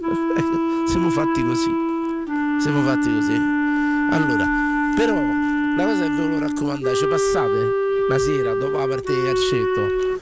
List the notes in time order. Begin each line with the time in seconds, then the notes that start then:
0.00 E4
2.26 D4
6.80 G4
9.03 F#4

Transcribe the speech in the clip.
siamo fatti così. Siamo fatti così. Allora, però, la cosa che ve lo raccomandare, ci passate la sera dopo la partita di calcetto